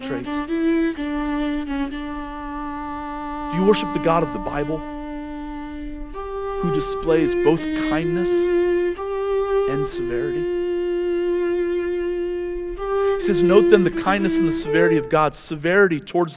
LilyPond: \new Staff \with { instrumentName = "viola" } { \time 4/4 \tempo 4 = 127 cis'8 d'8 e'4 d'4. cis'8 | d'1~ | d'1~ | d'4 g'2 f'4 |
dis'4 f'2 g'4~ | g'4 f'2.~ | f'2. g'4 | f'4. e'16 d'16 e'4 a'4 | }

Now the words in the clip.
traits? Do you worship the God of the Bible who displays both kindness and severity. He says, Note then the kindness and the severity of God, severity towards